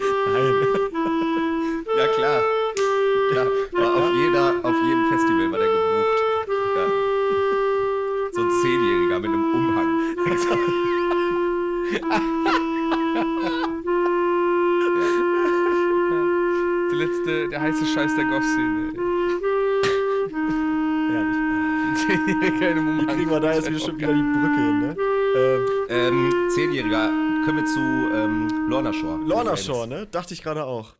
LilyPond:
\new Staff \with { instrumentName = "clarinet" } { \time 4/4 \tempo 4 = 65 g'4 e'4 a'4 g'4 | f'4 e'4 a'4 g'4~ | g'4 f'4 e'4 f'4~ | f'4 e'2 f'4~ |
f'2. dis'4~ | dis'8 f'8 g'4 dis'2~ | dis'2 d'4 g'4 | f'4 dis'2. | }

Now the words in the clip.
Nein. Ja, klar. Klar, war auf jeder, auf jedem Festival war der gebucht. Ja. So ein Zehnjähriger mit einem Umhang. ja. Der letzte, der heiße Scheiß der Goth-Szene. Herrlich. Zehnjähriger in einem Wie kriegen wir da jetzt wieder schon wieder die Brücke hin, ne? Ähm, ähm, Zehnjähriger, kommen wir zu ähm, Lorna Shore. Lorna Shore, ne? Dachte ich gerade auch.